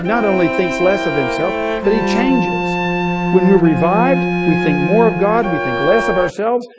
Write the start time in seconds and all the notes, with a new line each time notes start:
0.00 C4 E4 C5 G5
0.95 A#3
1.41 A3
1.82 G3 F4 A5
2.28 F3
3.64 G#5
5.40 A#3 C#5 G5